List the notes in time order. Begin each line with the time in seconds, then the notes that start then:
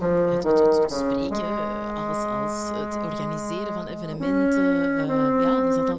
0.00 F3
0.43 D#3
0.89 C#3
1.30 G#3
4.19 C#4
5.07 C4